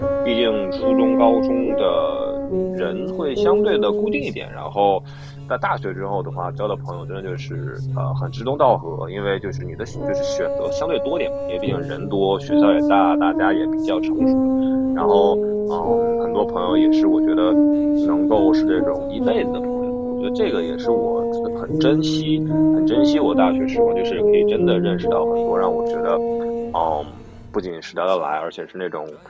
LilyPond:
\new Staff \with { instrumentName = "tuba" } { \time 4/4 \tempo 4 = 72 cis'4 c'4 cis'4 fis4 | gis4 cis2.~ | cis1 | cis'2 cis4 d'4 |
dis'4 c'4 gis4 ais4 | dis'4 d'4 dis'8 cis'8 b4~ | b4 ais4 dis4 dis'8 d'8 | c'8 ais8 gis8 f8 ais2 | }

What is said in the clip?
毕竟初中、高中的人会相对的固定一点。然后，在大学之后的话，交的朋友真的就是呃很志同道合，因为就是你的就是选择相对多点嘛，因为毕竟人多，学校也大，大家也比较成熟的。然后，嗯，很多朋友也是我觉得能够是这种一辈子的朋友，我觉得这个也是我很珍惜。很珍惜我大学时光，就是可以真的认识到很多让我觉得，嗯，不仅是聊得来，而且是那种